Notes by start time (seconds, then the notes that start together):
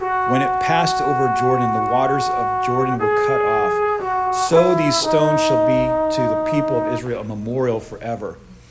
0.00 F#4
3.00 G#4
4.00 F#4
4.54 E4
5.04 D#4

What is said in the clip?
When it passed over Jordan, the waters of Jordan were cut off. So these stones shall be to the people of Israel a memorial forever.